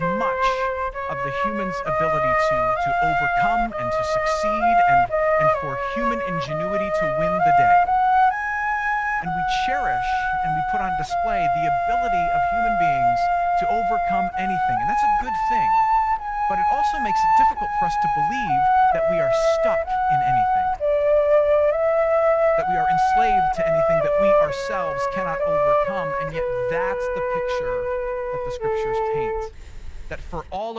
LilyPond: \new Staff \with { instrumentName = "flute" } { \time 4/4 \tempo 4 = 65 c''4 cis''4 dis''4 f''4 | dis''4 f''8 dis''8 cis''4 dis''4 | f''8 fis''8 gis''4 fis''2 | f''2.~ f''8 fis''8 |
gis''8 a''4 gis''4 a''8 gis''4 | fis''8 e''4 fis''4 d''4 e''8~ | e''8 fis''4 e''8 d''8 cis''4 d''8 | cis''8 b'2~ b'8 a'4 | }